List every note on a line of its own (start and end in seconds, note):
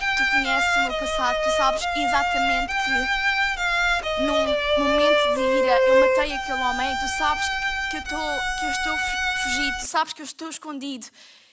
0.00 0.44 G5
0.44 0.88 F5
0.88 1.78 D#5
1.80 2.67 F5
2.67 3.56 G5
3.56 4.01 F5
4.03 4.46 D#5
4.46 5.35 D5
5.35 6.25 C5
6.28 8.04 G5
8.04 9.83 F#5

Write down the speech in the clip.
Tu conheces o meu passado, tu sabes exatamente que num momento de ira eu matei aquele homem, tu sabes que eu estou, que eu estou fugido, tu sabes que eu estou escondido.